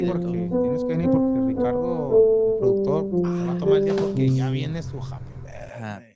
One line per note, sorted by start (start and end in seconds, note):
0.00 0.51 F3
0.51 1.02 B3
1.03 1.55 C4
1.56 2.08 B3
2.10 2.60 A3
2.60 3.11 G3
3.11 3.63 F3
3.64 4.14 G3
4.14 4.66 C3